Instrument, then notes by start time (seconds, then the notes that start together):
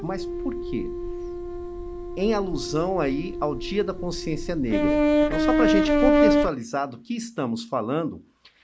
viola
0.00 F4
4.71 D4
5.31 D#4
5.86 D4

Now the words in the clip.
Mas por quê? Em alusão aí ao Dia da Consciência Negra. Então, só para a gente contextualizar do que estamos falando,